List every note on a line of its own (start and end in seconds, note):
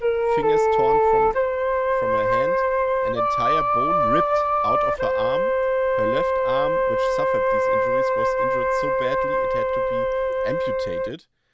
0.00 0.42 A#4
0.42 1.33 A4
1.34 3.14 C5
3.14 4.96 D5
4.98 11.11 C5